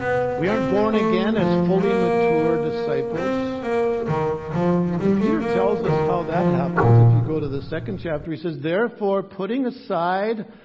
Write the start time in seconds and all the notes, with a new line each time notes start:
0.00 B3
0.47 C4
0.92 A3
1.38 F3
1.81 A#3
3.17 C4
3.62 A#3
4.08 D#3
4.53 F3
4.99 G3
5.20 A3
5.40 A#3
5.87 D#3
6.32 F3
6.80 A#2